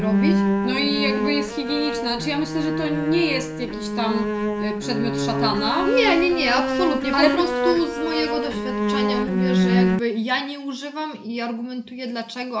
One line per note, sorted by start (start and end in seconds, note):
0.00 0.74 G3
0.74 1.48 G#3
1.48 2.19 A#3
2.19 3.67 D#3
3.70 4.81 G#3
4.81 5.55 C#3
5.56 6.30 C#4
6.30 7.02 C4
7.02 7.39 C#4
7.39 7.76 B3
7.76 8.51 A#3
8.53 9.26 G#3
9.26 9.99 F#3